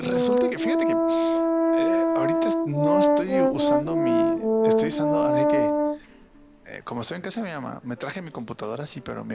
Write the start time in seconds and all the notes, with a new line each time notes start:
0.00 B3
0.54 E4
2.71 D4
3.27 C4
3.56 D4
3.85 E4
4.39 A3
4.90 D4